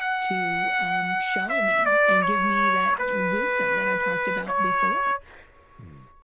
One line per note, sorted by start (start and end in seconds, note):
0.00 1.48 F#5
1.48 1.85 E5
1.85 2.22 D5
2.22 2.96 C#5
2.98 4.46 B4
4.46 5.21 C#5